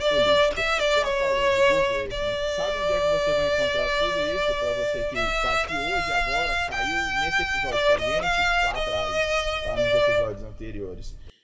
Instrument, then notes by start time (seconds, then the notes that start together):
violin
0.00 D5
0.56 E5
0.79 D5
1.03 C#5
2.10 D5
5.15 E5
5.68 F5
6.71 G5
7.72 D5
7.98 D#5
8.22 F5
8.75 D#5
9.76 D5